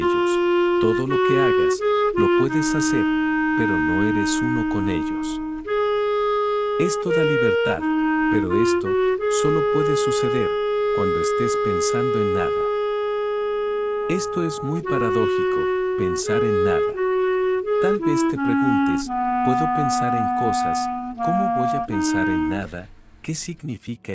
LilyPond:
\new Staff \with { instrumentName = "clarinet" } { \time 4/4 \tempo 4 = 85 f'4. fis'4 gis'8 f'8 dis'8~ | dis'1 | gis'2 ais'4 dis'4 | f'8 fis'8 gis'2.~ |
gis'1~ | gis'4 fis'2 gis'4 | fis'4 gis'8 e'8 cis'4 b4~ | b2 ais4 dis'4 | }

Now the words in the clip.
ellos, todo lo que hagas, lo puedes hacer, pero no eres uno con ellos. Es toda libertad, pero esto solo puede suceder cuando estés pensando en nada. Esto es muy paradójico, pensar en nada. Tal vez te preguntes, ¿puedo pensar en cosas? ¿Cómo voy a pensar en nada? ¿Qué significa